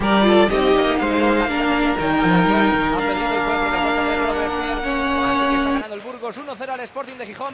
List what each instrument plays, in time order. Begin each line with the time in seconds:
0.00 cello G3, viola G4, violin A#4 D5
0.22 viola F4, violin A4
0.49 cello C4, viola D#4, violin G4 D#5
0.75 cello A#3
0.99 cello G#3, violin C5 F5
1.45 cello A#3, viola D4, violin A#4
1.98 cello D#3, viola D#4, violin G5
2.23 cello F3
2.45 cello G3
2.73 cello D#3
2.96 cello A#3, viola D4, violin F5
4.32 violin F#5
4.83 viola C#4, violin C#5